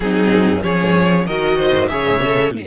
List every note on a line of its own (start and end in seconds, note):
0.00 0.61 F#3
0.00 0.63 C4
0.00 0.61 D#4
0.00 0.62 G#4
0.61 1.26 F3
0.61 1.26 C#4
0.61 1.24 G#4
0.61 1.26 C#5
1.26 1.90 D#3
1.26 1.89 F#4
1.26 1.57 A#4
1.26 1.87 D#5
1.57 1.89 C5
1.87 2.52 C#3
1.87 2.21 G#4
1.87 2.52 C#5
1.87 2.50 E5
2.22 2.52 A4